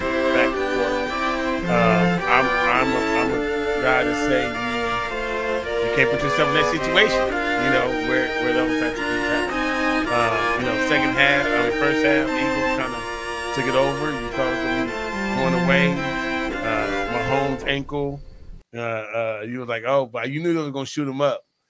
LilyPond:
<<
  \new Staff \with { instrumentName = "violin" } { \time 4/4 \tempo 4 = 109 c''4 g''2 f''4 | g''4 a''4 f''2~ | f''2~ f''16 d''4.~ d''16~ | d''16 dis''4 f''4 g''4. gis''16~ |
gis''16 ais''4 gis''4 ais''8 gis''8 g''8.~ | g''16 f''4 g''4 a''4 ais''8.~ | ais''2 g''4 a''4~ | a''4 g''4 f''2 | }
  \new Staff \with { instrumentName = "viola" } { \time 4/4 g'2 d''8 c''4. | d''4 a'2.~ | a'16 d''4 c''4 ais'4 d''8.~ | d''16 c''4 ais'2~ ais'8.~ |
ais'4~ ais'16 dis''4 d''4 c''8.~ | c''8. ais'4. c''4 d''8.~ | d''2 c''2~ | c''2~ c''8 b'8 c''4 | }
  \new Staff \with { instrumentName = "cello" } { \time 4/4 e'4 d'4 e'4 a'4 | g'8 f'8 e'4 d'2~ | d'16 ais'4 f'2 gis'8.~ | gis'16 g'4 f'4 dis'4.~ dis'16~ |
dis'16 f'4 dis'4 f'4 dis'8.~ | dis'16 f'4 dis'2 f'8.~ | f'2 e'4 f'4~ | f'4 e'4 f'8 g'8 a'4 | }
  \new Staff \with { instrumentName = "cello" } { \time 4/4 c'4 b4 c'4 f4 | b4 cis'4 d'2~ | d'16 ais4 a4 ais4 b8.~ | b16 c'4 d'4 dis'4.~ dis'16~ |
dis'16 d'4 c'4 ais4 c'8.~ | c'16 d'4 dis'4 c'4 ais8.~ | ais2. a8 g8 | f4 c'4 d'4 c'4 | }
>>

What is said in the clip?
back and forth. Um, I'm I'm a I'm a guy to say you you can't put yourself in that situation. You know where where those types of things happen. Um, you know, second half. I mean, first half, Eagles kind of took it over. You thought it was gonna be going away uh Mahomes ankle. Uh, uh, you was like, oh, but you knew they were gonna shoot him up.